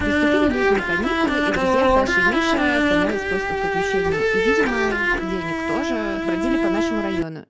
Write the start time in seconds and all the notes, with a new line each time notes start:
0.00 D4
0.50 G4
0.78 F4
1.03 E4
1.28 D4
1.55 C4
2.06 F4
2.32 E4
2.57 D4
3.09 G4
4.12 A4
4.67 G4
4.91 F4
5.17 E4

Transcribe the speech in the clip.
Наступили летние каникулы, и друзья Саши и Миша слонялись в поисках приключений, и, видимо, денег тоже, бродили по нашему нашему району.